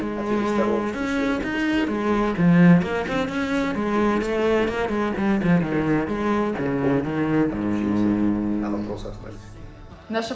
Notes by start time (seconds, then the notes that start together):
0.00 G#3
0.93 C#4
1.43 D#4
1.87 G#3
2.37 F3
2.82 A#3
3.07 C4
3.28 C#4
3.75 G#3
4.21 A3
4.68 A#3
4.89 G#3
5.17 G3
5.43 F3
5.61 D#3
6.07 G#3
6.58 C#3
7.04 D#3
7.51 G#2